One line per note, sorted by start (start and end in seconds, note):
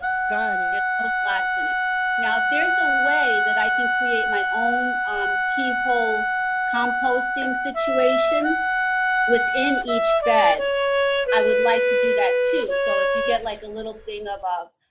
0.00 7.74 F#5
7.74 8.42 E5
8.42 9.83 F#5
9.87 10.21 E5
10.21 10.56 D5
10.57 11.26 C#5
11.26 12.67 B4
12.67 13.38 C#5